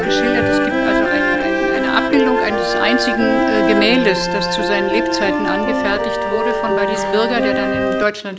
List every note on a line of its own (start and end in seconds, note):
0.00 0.70 G3
0.00 0.72 B4
0.00 2.09 G5
0.06 0.70 D4
0.70 1.05 C4
0.70 1.04 E4
0.70 2.46 C5
1.04 1.42 D4
1.04 1.39 F4
1.41 1.75 E4
1.41 1.76 G4
1.75 2.10 C4
1.75 2.12 E4
2.11 2.47 A3
2.11 3.17 F4
2.11 2.46 A5
2.48 3.18 A#3
2.48 3.18 D5
2.48 3.86 G5
3.17 3.86 C4
3.17 3.85 E4
3.17 5.27 C5
3.85 4.56 F3
3.85 5.94 F4
3.85 5.95 A5
4.57 4.88 F4
4.88 5.23 E4
5.25 5.60 D4
5.25 7.36 D5
5.64 5.96 C4
5.96 6.29 A#3
5.96 8.03 G4
5.96 7.35 A#5
6.29 6.64 A3
6.67 7.35 G3
7.35 8.03 C4
7.35 8.03 C5
7.35 8.03 D#5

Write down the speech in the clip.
geschildert. Es gibt also ein, ein, eine Abbildung eines einzigen äh, Gemäldes, das zu seinen Lebzeiten angefertigt wurde von Badis Birger, der dann in Deutschland